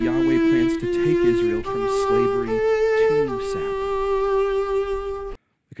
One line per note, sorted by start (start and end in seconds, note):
0.00 0.81 E4
0.81 1.64 F4
1.64 2.46 G4
2.47 3.27 A4
3.27 5.33 G4